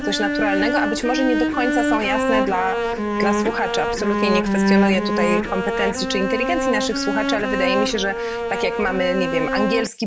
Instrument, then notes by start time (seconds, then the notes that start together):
cello
0.00 D4
1.02 D#4
1.52 D4
2.03 C4
2.48 A#3
2.96 G#3
3.47 A#3
3.97 G#3
4.44 G3
4.94 G#3
5.45 A#3
5.94 C4
6.91 C#4
7.40 C4
7.90 A#3
8.87 C4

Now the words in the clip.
coś naturalnego, a być może nie do końca są jasne dla, dla słuchaczy. Absolutnie nie kwestionuję tutaj kompetencji czy inteligencji naszych słuchaczy, ale wydaje mi się, że tak jak mamy, nie wiem, angielski